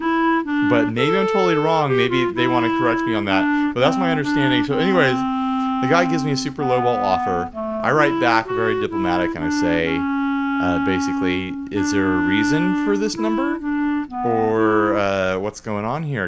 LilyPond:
\new Staff \with { instrumentName = "clarinet" } { \time 4/4 \tempo 4 = 128 e'4 d'4 a'2 | g'8 f'8 e'2 d'4 | c'4 d'4 c'2~ | c'2 b2 |
a4 e'4 fis'4 e'4 | d'4 cis'2.~ | cis'4 d'2. | e'4 d'4 b4 e'4 | }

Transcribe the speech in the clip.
But maybe I'm totally wrong. Maybe they want to correct me on that. But that's my understanding. So anyways, the guy gives me a super lowball offer. I write back very diplomatic and I say uh, basically, is there a reason for this number? Or uh, what's going on here?